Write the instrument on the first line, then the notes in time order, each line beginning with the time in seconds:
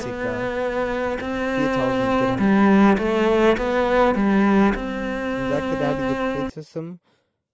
cello
0.00 B3
1.20 C4
2.38 G3
2.98 A3
3.57 B3
4.14 G3
4.74 C4